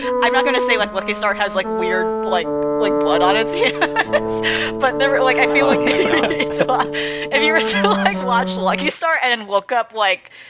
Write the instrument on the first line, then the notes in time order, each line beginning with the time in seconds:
bassoon
0.00 B3
0.79 G#3
1.62 A3
2.41 D3
4.04 A2
4.87 D3
7.31 A3
7.71 G3
8.11 F#3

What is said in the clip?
I'm not gonna say like Lucky Star has like weird like like blood on its hands but there were like I feel Oh like my God. if you were to like watch Lucky Star and look up like